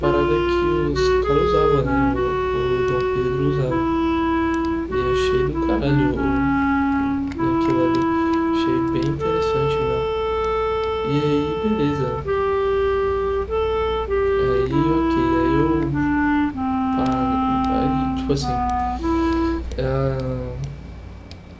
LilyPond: \new Staff \with { instrumentName = "clarinet" } { \time 4/4 \tempo 4 = 98 f'4. fis'8 gis'4 cis'8 fis'8~ | fis'2 e'2 | fis'4 e'8 d'8 cis'2 | e'2. a'4~ |
a'1 | g'2 a'4 g'4 | e'2 d'4 c'4~ | c'2 b4 e'4 | }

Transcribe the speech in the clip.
parada que os caras usavam, né? O, o Dom Pedro usava. E achei do caralho o, aquilo ali. Achei bem interessante mesmo. E aí, beleza. Aí, ok. Aí eu. Pá, aí, tipo assim. Uh,